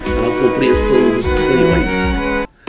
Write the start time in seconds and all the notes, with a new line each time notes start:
0.00 B3 D#4 F#4 B4
0.31 A#3
0.61 G#3 G#4
0.91 E4
1.20 D#3 F#4 B4 F#5
1.52 E3
1.83 F#3 C#4 A#4
2.15 G#3 B4